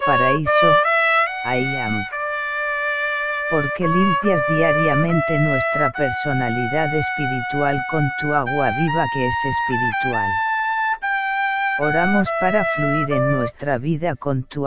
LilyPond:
\new Staff \with { instrumentName = "trumpet" } { \time 4/4 \tempo 4 = 142 cis''4 d''4 e''4 fis''4~ | fis''4 d''2.~ | d''4 cis''4 d''2 | e''2 fis''2~ |
fis''1 | g''4 ais''2 a''8 g''8 | a''2 g''2 | fis''4 e''2 d''4 | }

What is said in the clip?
Paraíso, I am. Porque limpias diariamente nuestra personalidad espiritual con tu agua viva que es espiritual. Oramos para fluir en nuestra vida con tu